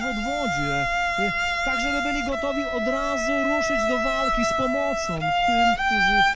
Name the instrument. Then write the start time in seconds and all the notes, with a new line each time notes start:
violin
0.00 F5
2.31 E5
5.20 F5
5.77 G5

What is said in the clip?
w odwodzie, y, tak żeby byli gotowi od razu ruszyć do walki z pomocą tym, którzy